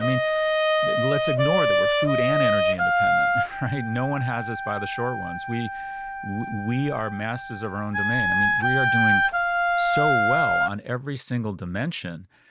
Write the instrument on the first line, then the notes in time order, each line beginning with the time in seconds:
clarinet
0.00 D#5
1.37 D5
2.06 D#5
2.77 F5
3.46 G5
7.93 G#5
8.61 G5
9.32 F5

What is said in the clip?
I mean, let's ignore that we're food and energy independent, right? No one has us by the short ones. We, we are masters of our own domain. I mean, we are doing so well on every single dimension.